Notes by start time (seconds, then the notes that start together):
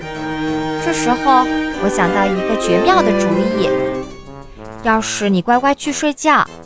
0.00 D#3 D#4 A#4 G5
1.16 D#4
1.72 B3 D4 G4
2.06 F5
2.34 C4 D#4 D#5
2.60 F4 A4
2.92 G3 B4 D5
3.34 C5
3.49 C3 D#4 G4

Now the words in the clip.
这时候，我想到一个绝妙的主意：要是你乖乖去睡觉，